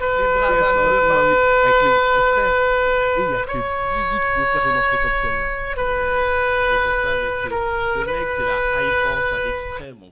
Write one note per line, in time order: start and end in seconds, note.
0.00 3.46 B4
3.47 5.76 C#5
5.76 7.49 B4
7.50 8.06 A#4
8.06 9.79 B4